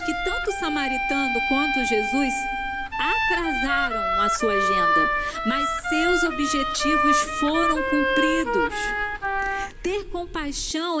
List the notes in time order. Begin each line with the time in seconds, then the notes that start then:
0.00 F5
0.47 G5
2.91 A5
3.43 G5
3.67 F5
3.90 E5
4.39 D5
5.33 E5
5.83 F5
6.29 D#5
6.79 D5
7.26 D#5
7.53 D5
7.75 C5
8.45 A#4
8.70 G#4
9.21 G4